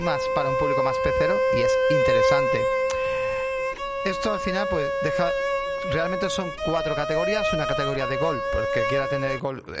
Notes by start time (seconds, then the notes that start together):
0.00 C5
3.77 C#5
6.57 D#5
7.99 C#5